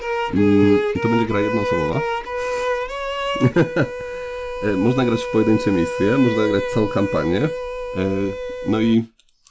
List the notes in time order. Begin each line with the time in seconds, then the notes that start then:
0.00 A#4
0.35 G#4
0.95 A#4
1.29 B4
1.91 A#4
2.25 B4
2.88 C#5
3.54 B4